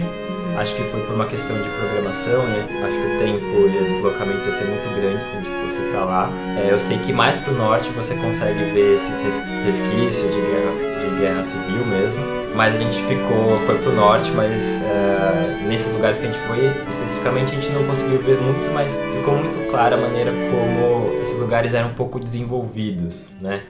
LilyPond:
<<
  \new Staff \with { instrumentName = "violin" } { \time 4/4 \tempo 4 = 89 dis''2 f''4 fis''4 | gis''4 ais''4 fis''4 gis''4~ | gis''4 fis''2. | gis''4 fis''4. cis''8 b'4 |
e''4 fis''4 d''2 | e''8 fis''8 g''2. | fis''4 e''2 d''4~ | d''4 cis''4 d''4 b'4 | }
  \new Staff \with { instrumentName = "violin" } { \time 4/4 c''2 cis''2 | b'4 ais'4 dis''2 | cis''8 b'8 ais'2 b'4~ | b'4 cis''8 b'8 ais'4 gis'4~ |
gis'4 fis'2 b'4 | a'4 g'8 a'8 b'4 a'4~ | a'4 b'4 a'8 g'8 fis'4 | b'4 a'2. | }
  \new Staff \with { instrumentName = "viola" } { \time 4/4 gis'2. cis'8 dis'8 | f'4 fis'2. | f'4 cis'2 dis'4 | e'8 dis'8 cis'4 dis'8. e'16 dis'4 |
cis'2 b8 d'4. | cis'8 dis'8 e'2. | d'2 cis'4 d'4 | e'2 d'8 e'8 fis'4 | }
  \new Staff \with { instrumentName = "cello" } { \time 4/4 gis2 cis'8 b8 ais4 | gis4 fis4 b2 | cis'4 fis2 b4 | e4 ais8 gis8 fis4 gis4 |
cis'4 ais4 b8 a8 g4~ | g8 fis8 e8 fis8 g8 e8 a4 | d'4 gis4 a4 b8 a8 | gis4 a4 fis4 d4 | }
>>